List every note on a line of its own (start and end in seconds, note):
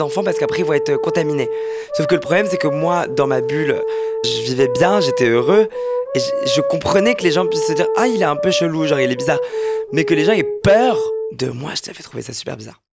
0.00 1.88 A4
1.88 2.23 D5
2.23 2.99 C#5
3.03 4.55 A4
4.55 5.31 B4
5.33 5.71 A4
5.72 6.06 B4
6.06 6.81 C#5
6.83 7.18 D5
7.18 8.32 A4
8.33 8.71 D5
8.75 9.13 C#5
9.14 9.49 B4
9.49 9.87 A4
9.87 10.62 G#4
10.62 11.38 A4